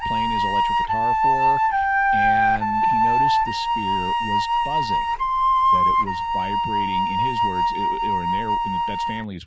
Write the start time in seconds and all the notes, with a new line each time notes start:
0.00 A#5
0.87 A5
1.71 G5
2.59 A5
3.44 A#5
5.18 C6
6.05 A#5